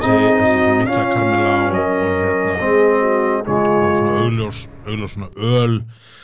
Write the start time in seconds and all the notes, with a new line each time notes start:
0.00 C4 D#4 G#4 D#5
0.43 F#4
0.86 C#4 F4 F5
1.69 F#3 A#4 D#5
2.58 G#3 C4 G#4
2.99 F#4
3.45 C#3 G#3 F4 C#5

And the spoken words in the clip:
þessi, þessi svona mikla karmela og, og hérna og svona augljós, augljós svona öl